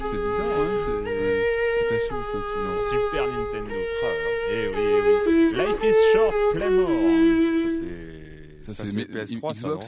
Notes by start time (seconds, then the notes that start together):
0.00 G#4
1.06 A#4
2.09 G#4
3.69 A#4
4.73 G#4
5.26 E4
5.55 F#4
5.64 G#4
5.80 A4
6.30 G#4
6.60 F#4
6.86 E4